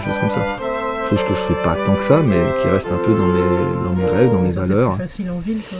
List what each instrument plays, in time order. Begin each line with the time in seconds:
0.00 bassoon G3, trombone D4, violin B4 G5
0.32 violin F5
0.57 bassoon A3, trombone C4, violin C5 E5
1.15 bassoon F#3, trombone A4, violin D5
1.71 bassoon G3, trombone G4, violin B4
2.27 bassoon C3, violin C5 E5
2.82 bassoon F3, trombone C4, violin F4 A4
3.94 bassoon D3, trombone A#3, violin A#4